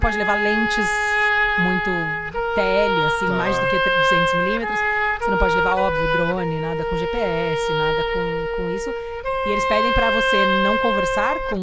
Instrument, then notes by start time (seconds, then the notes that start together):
oboe
0.01 G#4
2.33 A#4
3.44 C5
4.62 G#4
5.20 A#4
5.76 B4
6.36 A#4
9.24 C5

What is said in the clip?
pode levar lentes muito tele, assim, Tá. mais do que 200 milímetros. Você não pode levar, óbvio, drone, nada com GPS, nada com, com isso. E eles pedem pra você não conversar com